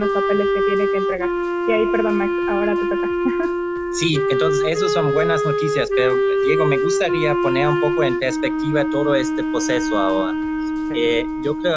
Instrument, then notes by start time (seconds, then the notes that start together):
clarinet
0.00 G4
1.18 F4
4.12 G4
4.71 G#4
5.88 G4
7.05 F4
8.23 D#4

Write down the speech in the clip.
los papeles que tiene que entregar. Y ahí, perdón, Max, ahora te toca. Sí, entonces eso son buenas noticias, pero Diego, me gustaría poner un poco en perspectiva todo este proceso ahora. Eh, yo creo